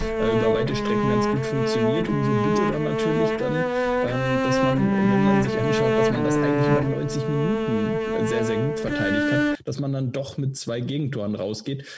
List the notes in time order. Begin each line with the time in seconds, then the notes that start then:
0.00 A3
0.69 G#3
1.36 A3
2.06 G#3
2.73 A3
3.39 B3
4.10 C4
4.77 G3
5.45 A3
6.15 D3
6.82 A3
8.88 D4